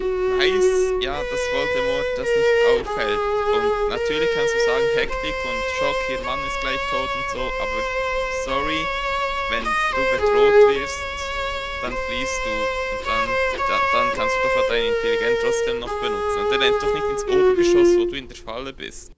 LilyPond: \new Staff \with { instrumentName = "viola" } { \time 4/4 \tempo 4 = 106 fis'2 b'2 | ais'4 gis'2 ais'4~ | ais'4 c''2 cis''4~ | cis''4 c''2 cis''4~ |
cis''4 dis''8 c''8 gis'4 cis''4~ | cis''4 c''2 cis''8 c''8 | cis''4 c''4 ais'2 | gis'2~ gis'8 fis'8 f'4 | }